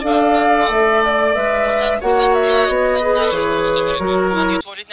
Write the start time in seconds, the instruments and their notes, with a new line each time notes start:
0.00 bassoon D4, clarinet A4, oboe D5, flute F5
0.69 bassoon A3, flute E5
1.04 flute D5
1.34 bassoon G#3, clarinet B4, flute E5
2.00 bassoon A#3, clarinet F#4, oboe C#5, flute F#5
2.34 flute E5
2.65 bassoon B3, flute D#5
2.99 clarinet G#4, oboe B4
3.18 clarinet A4
3.29 bassoon E3, clarinet G#4, flute C#5
3.99 bassoon F#3, clarinet F#4, oboe A#4
4.31 clarinet E4